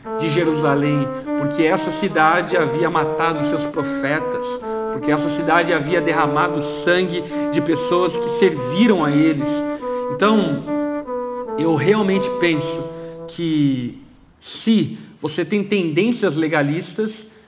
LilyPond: \new Staff \with { instrumentName = "bassoon" } { \time 4/4 \tempo 4 = 144 a4 ais4 c'4 d'4 | dis'4 gis4 ais4 dis4 | d'4 cis'4 b4 a4 | d'2 d2~ |
d4. d'4 b4 ais8~ | ais8 b4 cis'4 d'4 b8~ | b8 cis'4 d'4 b4 a8~ | a4 b4 e2 | }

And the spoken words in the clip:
de Jerusalém, porque essa cidade havia matado seus profetas, porque essa cidade havia derramado sangue de pessoas que serviram a eles. Então, eu realmente penso que se você tem tendências legalistas,